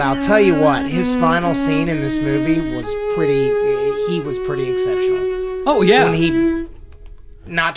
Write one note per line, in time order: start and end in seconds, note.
0.00 0.90 C#4
0.90 1.38 B3
1.43 1.87 C#4
1.87 2.83 D#4
2.83 4.24 G#4
4.24 5.67 F#4
5.70 6.18 G#4
6.18 6.65 E4